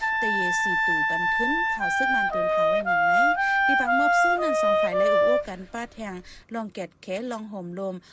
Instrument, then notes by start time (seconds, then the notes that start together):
clarinet
0.00 A5
1.79 G5
2.30 D#5
2.84 F5
3.35 G5
3.86 F5
4.37 D#5
4.91 D5